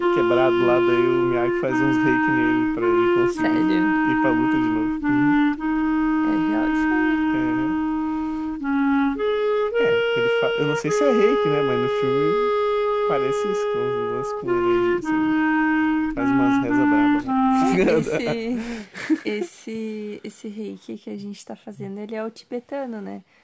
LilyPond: \new Staff \with { instrumentName = "clarinet" } { \time 4/4 \tempo 4 = 108 f'2. dis'4~ | dis'4 f'4 dis'2~ | dis'4 d'4 dis'2~ | dis'2.~ dis'8 cis'8~ |
cis'8 gis'4 ais'2 gis'8~ | gis'1~ | gis'2 f'4 dis'4~ | dis'4 cis'4 d'4 c'4 | }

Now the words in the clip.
quebrado lá, daí o Miyagi faz uns reiki nele pra ele conseguir Sério? ir pra luta de novo. Uhum. É real isso aí. É. É, ele fala. Eu não sei se é reiki, né? Mas no filme parece isso, que é uns lances com energia, assim. Faz umas rezas brabas lá. É, esse, esse, esse reiki que a gente tá fazendo, ele é o tibetano, né?